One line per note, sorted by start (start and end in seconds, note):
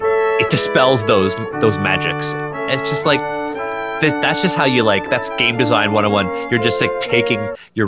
0.00 0.49 A3
0.00 0.48 A4
0.00 0.50 C#5
0.00 0.50 E5
0.48 0.99 G#3
0.48 1.49 E4
0.48 1.00 B4
0.48 1.01 D5
0.99 1.49 A3
0.99 6.02 A4
0.99 1.51 C#5
1.51 2.53 D3
1.51 2.51 F#4
1.51 2.53 D5
2.51 3.03 A3
2.51 3.01 C#4
2.51 3.03 E5
3.03 3.54 D4
3.03 3.53 D4
3.03 3.53 F#5
3.53 4.03 C#4
3.53 4.05 E4
3.53 4.05 G5
4.03 5.04 D4
4.03 5.05 D4
4.03 4.52 F#5
4.52 5.27 A5
5.06 5.56 C#4
5.06 5.55 E4
5.30 5.52 G5
5.52 6.05 D4
5.52 7.54 F5
6.02 6.56 A#3
6.02 6.55 C#4
6.02 6.52 A#4
6.55 7.04 A3
6.55 7.06 F4
6.55 7.08 C5
7.04 7.54 A#3
7.04 7.55 A#4
7.04 7.55 C#5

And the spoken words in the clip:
it dispels those those magics it's just like that, that's just how you like that's game design 101 you're just like taking your